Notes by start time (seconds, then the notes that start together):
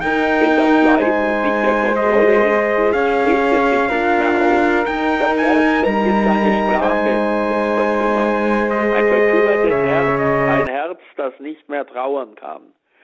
0.00 D#4 A#4 G5
0.99 G#3 C5 G#5
1.95 G#4 D#5
2.92 C#4 C#5 F5
3.89 D4 F4 A#4
4.85 D#4 G5
5.36 G#5
5.84 G3 A#5
6.79 G#3 C5 G#5
8.70 D#5
8.76 G#4
9.69 C#3 C#5 E5
10.18 D#5